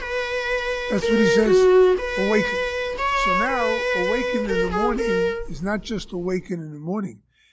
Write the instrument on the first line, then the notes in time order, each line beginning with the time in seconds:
viola
0.00 B4
1.02 A#4
1.45 F#4
1.97 B4
2.98 C#5
3.47 B4
4.48 A#4
4.70 G#4
4.97 A#4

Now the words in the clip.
That's what he says. Awaken. So now, awaken in the morning is not just awaken in the morning.